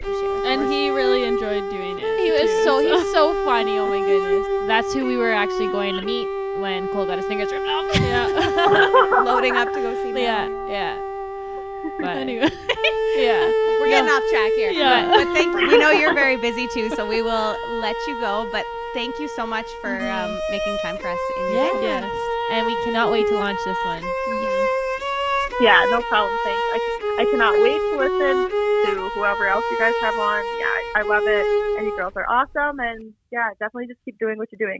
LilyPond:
\new Staff \with { instrumentName = "violin" } { \time 4/4 \tempo 4 = 60 g'2 a'4 g'4~ | g'4 fis'4 g'2~ | g'1~ | g'8. a'2 f'4 ais'16~ |
ais'1 | dis''4 c''4 ais'4 gis'8 ais'8 | c''4 cis''8 b'8 ais'4 gis'4 | fis'8 gis'8 ais'2 gis'4 | }